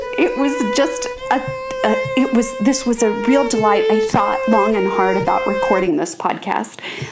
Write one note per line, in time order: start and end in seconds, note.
0.01 1.16 B4
1.16 2.93 C5
2.96 3.51 A#4
3.51 4.10 A4
4.13 4.71 C5
4.72 5.25 A#4
5.25 5.84 C5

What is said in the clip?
it was just a uh, it was this was a real delight. I thought long and hard about recording this podcast